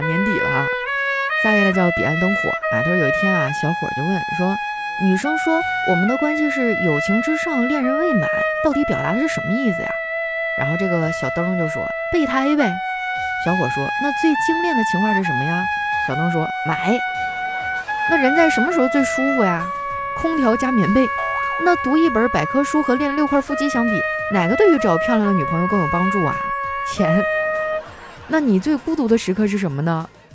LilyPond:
\new Staff \with { instrumentName = "trumpet" } { \time 4/4 \tempo 4 = 69 b'4 cis''8 dis''8 e''4 dis''4 | gis''2 fis''4 e''4~ | e''4 dis''4 e''2~ | e''2~ e''8 fis''4 gis''8~ |
gis''8 a''4 gis''4 fis''4.~ | fis''8 gis''8 fis''8 e''4 cis''4.~ | cis''2. dis''4 | e''8 dis''8 cis''2 dis''4 | }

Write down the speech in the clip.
年底了哈，下一位呢叫彼岸灯火啊，他说有一天啊，小伙就问说，女生说我们的关系是友情之上，恋人未满，到底表达的是什么意思呀？然后这个小灯就说：“备胎呗。”小伙说：“那最精炼的情话是什么呀？”小灯说：“买。”那人在什么时候最舒服呀？空调加棉被。那读一本百科书和练六块腹肌相比，哪个对于找漂亮的女朋友更有帮助啊？钱。那你最孤独的时刻是什么呢？